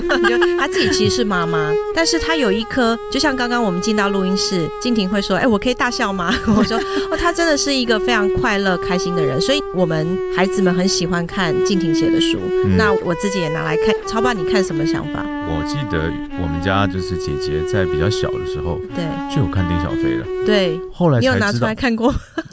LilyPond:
\new Staff \with { instrumentName = "viola" } { \time 4/4 \tempo 4 = 92 f'4 fis'4 gis'4 ais'4 | gis'1~ | gis'4 g'2. | fis'4 g'2 fis'4~ |
fis'4~ fis'16 g'16 fis'8 e'4 fis'8 a'8 | b'4 a'8 g'8 fis'8 e'8 d'4~ | d'4 cis'4 fis'2~ | fis'4 cis'4 d'8 e'8 fis'4 | }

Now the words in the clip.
就她自己其实是妈妈， 但是她有一颗，就像刚刚我们进到录音室，静婷会说：“哎，我可以大笑吗？”我说：“哦，她真的是一个非常快乐、开心的人。”所以，我们孩子们很喜欢看静婷写的书。嗯那我自己也拿来看。超爸，你看什么想法？我记得我们家就是姐姐在比较小的时候对就有看丁小飞了，对，后来你有拿出来看过？